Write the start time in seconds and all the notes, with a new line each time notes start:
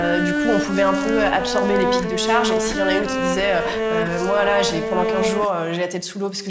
0.00 D4
0.66 C#4
1.36 B3
2.03 A3
2.73 D4
3.04 C4
3.39 A#3
3.72 A3
4.07 A#3
4.73 A3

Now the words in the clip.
du coup, on pouvait un peu absorber les pics de charge. Et s'il y en a une qui disait euh, euh, moi là j'ai pendant 15 jours euh, j'ai la tête sous l'eau parce que